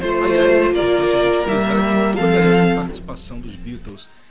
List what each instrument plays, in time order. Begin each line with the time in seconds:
0.00 cello A3, viola F4, violin C5
0.71 cello A#3, violin A#4 D5
1.45 cello G3, viola A#3, violin E5
2.15 cello F3, viola C4, violin A4 F5